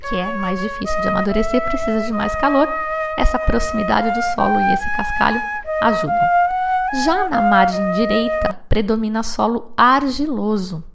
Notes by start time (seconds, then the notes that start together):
0.02 C#5
0.84 D#5
1.27 E5
2.11 D#5
3.94 F5
4.37 G5
4.79 G#5
5.64 D#5
6.06 F5
6.47 F#5
6.88 G#5
7.08 F#5
7.31 F5
7.71 D#5